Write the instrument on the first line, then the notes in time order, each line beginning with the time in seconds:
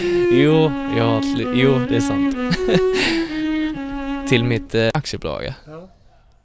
viola
0.00 F4
0.48 C#4
1.42 B3
1.87 C#4
2.33 B3
2.55 F#4
3.05 E4
3.28 D#4
3.73 C#4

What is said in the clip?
Jo, jag jo, det är sant. Till mitt eh, aktiebolag, ja.